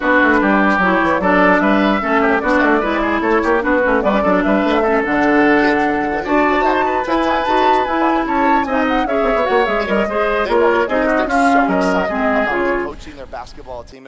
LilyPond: <<
  \new Staff \with { instrumentName = "flute" } { \time 4/4 \tempo 4 = 149 b'2 cis''4 d''4 | e''2 d''2 | cis''4 b'4 d''4 e''4~ | e''8 fis''2. a''8~ |
a''4. gis''4 a''4 gis''8~ | gis''8 a''4 gis''8 fis''8 e''4 fis''8 | e''8 dis''4. cis''4 dis''4 | f''4 dis''2 cis''4 | }
  \new Staff \with { instrumentName = "oboe" } { \time 4/4 fis'4 g'2 a'4 | b'4 a'8 g'8 fis'4 b'8 gis'8 | a'8 g'8 fis'4 b'8 a'8 b'4 | a'2.~ a'8 d''8~ |
d''8 c''8 b'2.~ | b'8 cis''4 dis''4 cis''4.~ | cis''4 c''4 ais'4 gis'8 fis'8 | f'4 ais'4 gis'2 | }
  \new Staff \with { instrumentName = "clarinet" } { \time 4/4 d'2 e'4 d'4~ | d'4 cis'4 d'4 e'4~ | e'4 d'8 cis'8 b16 cis'16 d'4. | cis'8 d'2. fis'8~ |
fis'4. e'4 fis'4 e'8~ | e'4. dis'4 gis'4 fis'8 | gis'8 ais'8 gis'4 f'4 dis'4 | cis'2 c'4 f'4 | }
  \new Staff \with { instrumentName = "bassoon" } { \time 4/4 b8 a8 g4 fis8 e8 fis4 | g4 a4 b8 a8 gis4 | a8 ais8 b8 a8 g8 fis8 g8 a8~ | a8 d2. d'8~ |
d'8 dis'4 e'4 dis'4 e'8~ | e'8 cis'4 c'4 cis'8 c'16 b16 ais8 | gis8 g8 gis4 ais4 c'4 | cis'4 fis4 gis4 cis4 | }
>>